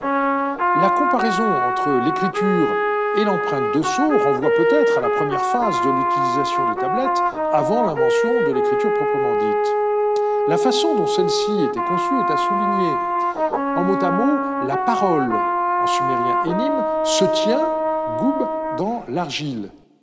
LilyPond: \new Staff \with { instrumentName = "trombone" } { \time 4/4 \tempo 4 = 102 cis'4 f'4 fis'2 | gis'2~ gis'8 fis'8 gis'8 ais'8~ | ais'8 gis'8 fis'8 f'2 fis'8 | f'8 dis'4 ais'4 gis'4.~ |
gis'1 | f'2~ f'8. dis'16 cis'4~ | cis'4 fis'4 f'2 | dis'1 | }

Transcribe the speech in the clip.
La comparaison entre l'écriture et l'empreinte de sceau renvoie peut-être à la première phase de l'utilisation des tablettes avant l'invention de l'écriture proprement dite. La façon dont celle-ci était conçue est à souligner. En mot à mot, la parole, en sumérien énime, se tient, goub, dans l'argile.